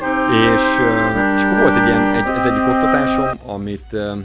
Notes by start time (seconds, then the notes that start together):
0.00 C4 D#4 G4 C5
1.12 G3 D4 A#4
2.22 C4 D#5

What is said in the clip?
És, és akkor volt egy ilyen, egy, ez egyik oktatásom, amit